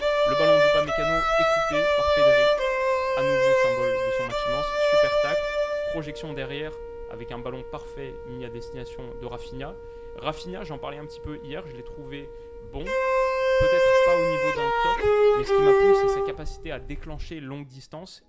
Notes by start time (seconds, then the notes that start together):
0.00 D5
0.87 E5
1.73 D5
2.58 C5
4.30 D5
6.01 A#4
12.86 C5
14.55 A#4
15.01 G#4
15.47 G4